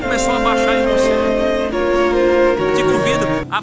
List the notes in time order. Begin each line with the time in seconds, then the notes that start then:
0.00 A3 C4 C5 F5
0.86 D#5
1.70 A#3 F4 A#4 C#5
2.13 C5
2.57 D#3 F#4 C#5
2.99 D#4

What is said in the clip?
começou a baixar em você. Eu te convido a